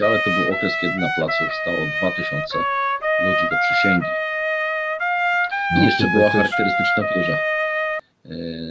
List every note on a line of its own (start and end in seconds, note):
0.01 0.51 D#5
0.51 0.98 E5
0.98 1.23 F#5
1.27 1.49 E5
1.49 2.49 D#5
2.50 3.00 C#5
3.01 3.50 D#5
3.50 4.00 F5
4.00 4.99 D#5
4.99 5.49 F5
5.50 6.00 G5
6.00 6.50 G#5
6.51 7.00 F5
7.00 8.00 D#5